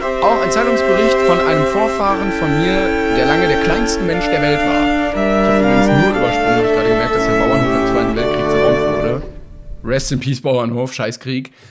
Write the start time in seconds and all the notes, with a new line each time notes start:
0.00 C4 G4 C5 E5
2.05 C#4 E4 A4 G5
4.08 D4 F5
5.11 G3 A#4 E5
5.62 F5
5.87 G5
6.12 A3 A4 F5
6.63 E5
7.14 A2 C#4
7.63 G4
8.15 D3 A3 F#4 D5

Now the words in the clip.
auch ein Zeitungsbericht von einem Vorfahren von mir, der lange der kleinste Mensch der Welt war. Ich habe übrigens nur übersprungen, habe ich gerade gemerkt, dass der Bauernhof im Zweiten Weltkrieg zerbombt wurde. Rest in Peace Bauernhof, Scheißkrieg.